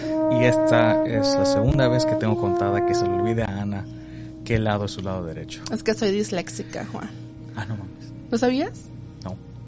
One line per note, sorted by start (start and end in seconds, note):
0.00 1.09 D#4
1.09 1.66 C#4
1.67 2.24 D#4
2.26 3.38 F4
3.38 9.31 D#4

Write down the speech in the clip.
y esta es la segunda vez que tengo contada que se le olvide a Ana qué lado es su lado derecho. Es que soy disléxica, Juan. Ah, no mames. ¿Lo sabías?